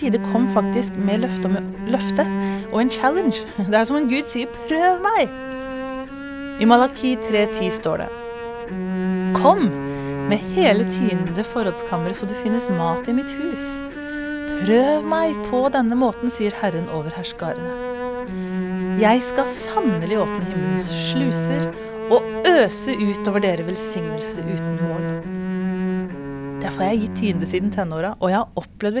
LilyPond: \new Staff \with { instrumentName = "cello" } { \time 4/4 \tempo 4 = 69 g4 fis4 g4 a4 | ais2 c'4 cis'4 | a4 ais4 fis4 cis4 | fis4 ais4 b4 cis'4 |
d'4 gis4 ais2 | b4 fis4 b8 a8 gis8 fis8 | e4 a4 gis4 a4 | e4 fis4 cis4 fis,4 | }